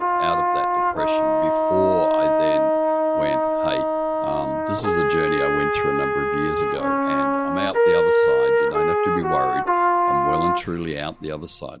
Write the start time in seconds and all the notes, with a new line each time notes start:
0.00 F4
0.95 D#4
4.84 G#4
6.78 C#4
7.74 A#4
8.73 G#4
9.22 F#4
9.66 F4